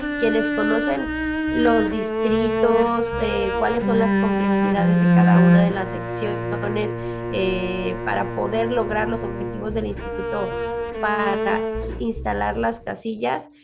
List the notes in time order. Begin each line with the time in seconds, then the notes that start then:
0.00 D4
0.96 D#4
1.90 A3
2.85 A#3
3.81 G3
4.77 F3
5.68 A#2
10.00 A#3
10.94 A3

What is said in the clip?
quienes conocen los distritos, eh, cuáles son las complejidades de cada una de las secciones eh, para poder lograr los objetivos del instituto para instalar las casillas,